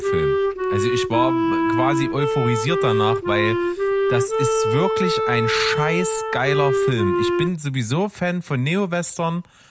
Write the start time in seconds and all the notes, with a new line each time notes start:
0.00 G4
0.55 F#4
1.09 E4
2.14 A4
2.66 G4
3.22 F4
3.75 G4
4.28 A4
6.43 G4
6.94 F4